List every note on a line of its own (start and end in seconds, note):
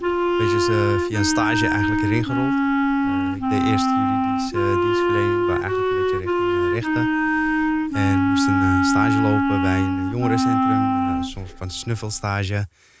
0.00 1.11 F4
1.11 2.24 D#4
2.24 3.38 C#4
3.38 4.51 C4
4.51 5.64 F4
5.64 6.21 F#4
6.23 6.80 F4
6.80 7.89 D#4
7.89 10.16 C#4
10.17 11.30 C4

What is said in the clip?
beetje eh, via een stage eigenlijk erin gerold. Eh, ik deed eerst juridische dienstverlening, maar eigenlijk een beetje richting eh, rechten. En moest een eh, stage lopen bij een eh, jongerencentrum, eh, soms van snuffelstage.